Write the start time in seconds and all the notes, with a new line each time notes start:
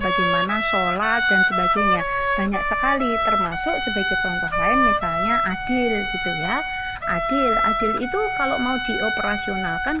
0.00 C#5
0.48 E5
1.01 F#5
1.51 E5
1.75 D5
1.97 C#5
2.52 D5
2.98 E5
3.51 F#5
4.51 D5
5.00 E5
5.49 F#5
7.00 E5
8.01 F#5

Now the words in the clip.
bagaimana sholat, dan sebagainya. Banyak sekali, termasuk sebagai contoh lain misalnya adil gitu ya. Adil, adil itu kalau mau dioperasionalkan